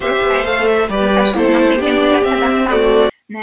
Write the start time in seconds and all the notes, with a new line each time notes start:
0.00 C4 G4 C5 E5
0.22 B3
0.44 A3 A4 F5
0.67 E5
0.88 G3 G4 B4 D5
1.34 A3 E4 A4 C5
1.75 B3 D4 G4 D5
2.22 C4 E5
2.69 A3 F#4 D5